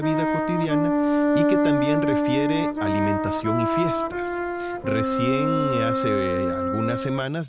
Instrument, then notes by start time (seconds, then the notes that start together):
bassoon
0.00 D#4
0.67 D4
2.75 D#4
3.43 E4
4.10 F4
4.82 C4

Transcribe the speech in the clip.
vida cotidiana y que también refiere alimentación y fiestas. Recién hace algunas semanas